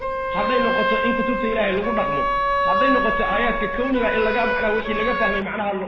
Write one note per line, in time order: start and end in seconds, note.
0.00 1.82 C5
1.82 3.93 C#5
3.93 4.84 B4
4.84 5.42 C#5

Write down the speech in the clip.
hadday noqoto in kutubta ilaahay lagu dhaqmo hadday noqoto aayaadka kawniga in laga macnaha wixii laga fahmay macnaha